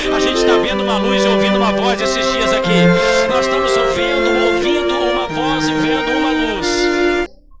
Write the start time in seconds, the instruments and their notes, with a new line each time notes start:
0.00 cello C4, viola D#4, violin G4 D#5
0.33 viola F4, violin A4
0.65 cello G3, viola G4, violin B4 D5
1.98 cello C4, violin C5 E5
2.62 cello F3, viola A4, violin F5
2.97 cello A3
3.30 cello C4, viola G4, violin E5
3.62 cello A#3
3.94 cello A3, viola F4, violin F5
4.62 cello A#3, violin A#4 D5
5.29 cello D#3, viola D#4, violin G5
5.95 cello D#4
6.58 cello D4, viola F4, violin F5